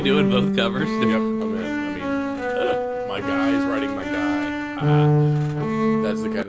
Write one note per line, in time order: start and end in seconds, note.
0.00 0.80 G3
0.80 1.60 A3
1.62 1.99 D4
1.99 2.37 C#4
2.37 3.17 B3
3.20 4.00 C#4
4.01 4.80 D4
4.80 5.60 D3
5.60 6.40 A3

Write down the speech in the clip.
doing both covers? Yep, I'm in. I mean, my guy is writing my guy. Uh, that's the kind